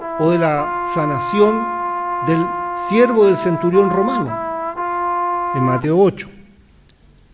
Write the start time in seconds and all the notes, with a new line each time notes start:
0.00 E4
0.57 F4
3.19 E4
3.72 F4
4.26 E4
4.76 F4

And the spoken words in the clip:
o de la sanación del siervo del centurión romano, en Mateo 8.